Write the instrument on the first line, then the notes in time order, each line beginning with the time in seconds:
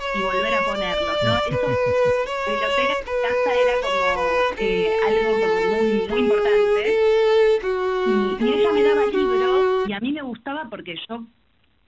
violin
0.00 C#5
0.74 D5
1.51 B4
2.26 C#5
3.06 B4
3.82 C#5
4.15 B4
4.56 A4
6.09 G#4
6.84 A4
7.62 F#4
8.41 G#4
9.13 F#4